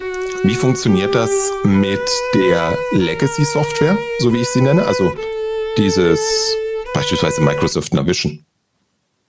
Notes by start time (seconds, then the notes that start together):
0.00 F#4
0.86 G4
1.71 B4
2.98 A#4
4.30 B4
5.16 A4
6.85 B4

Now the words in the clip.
Wie funktioniert das mit der Legacy-Software, so wie ich sie nenne? Also dieses beispielsweise Microsoft Navision,